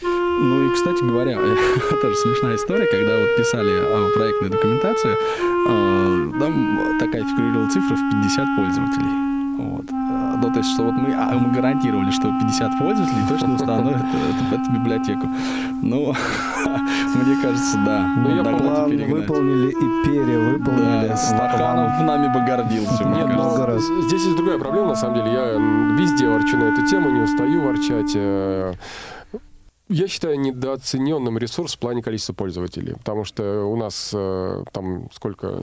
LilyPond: \new Staff \with { instrumentName = "clarinet" } { \time 4/4 \tempo 4 = 67 f'4. fis'8 gis'4 ais'4 | gis'4 a'4 f'4 dis'4 | cis'2. c'4~ | c'1~ |
c'2~ c'8 cis'4.~ | cis'4. fis'8 e'8 dis'8 cis'8 b8~ | b4. a4 e'4 a8~ | a8 d'2.~ d'8 | }